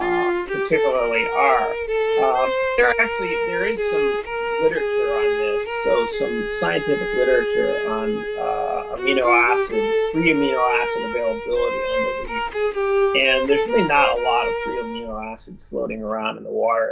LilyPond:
\new Staff \with { instrumentName = "violin" } { \time 4/4 \tempo 4 = 127 f'4 g'8 a'8 ais'2 | a'4 c''4 ais'2 | gis'4 ais'4 gis'2 | ais'4 gis'2.~ |
gis'2. fis'8 f'8 | g'8 a'4 ais'2~ ais'8~ | ais'8 c''4. ais'8 gis'8 g'4 | c''8 a'8 ais'8 c''8 ais'2 | }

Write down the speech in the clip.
particularly are. Um, there actually there is some literature on this. So some scientific literature on uh, amino acid, free amino acid availability on the reef. And there's really not a lot of free amino acids floating around in the water,